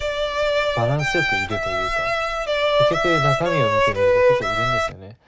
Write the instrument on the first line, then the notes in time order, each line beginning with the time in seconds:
violin
0.00 D5
0.98 G5
1.50 E5
2.46 D5
2.92 E5
3.45 C#5
3.94 B4
4.42 E5